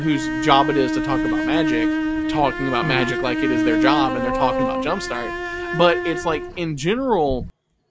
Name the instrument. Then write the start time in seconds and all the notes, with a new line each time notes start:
cello
0.00 D#4
2.44 F4
3.24 D#4
4.05 C4
4.86 F4